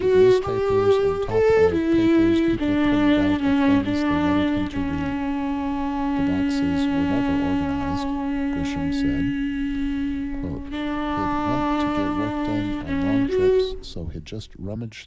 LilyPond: \new Staff \with { instrumentName = "viola" } { \time 4/4 \tempo 4 = 140 fis'4 g'2 a'4 | e'2 d'2 | cis'4 d'2 cis'4~ | cis'1~ |
cis'1~ | cis'1~ | cis'4 d'2.~ | d'2 cis'4 fis'4 | }